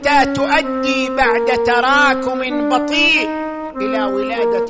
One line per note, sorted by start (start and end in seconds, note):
0.00 0.61 C#4
0.61 1.22 C4
1.22 1.84 A#3
1.84 2.46 C4
2.48 3.11 D4
3.13 3.73 D#4
3.73 4.35 C4
4.35 4.66 A#3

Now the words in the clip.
تؤدي بعد تراكم بطيء إلى ولادة